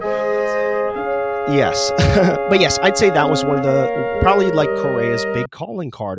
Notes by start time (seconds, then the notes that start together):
0.00 G#3 G#4 C5 D#5
0.95 C#4 C#5 F5
3.21 C4
3.64 A#3 A#4
4.13 G#3
4.56 G3 D#5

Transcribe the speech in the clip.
Yeah, that's it, isn't it? Yes. but yes, I'd say that was one of the probably like Correa's big calling card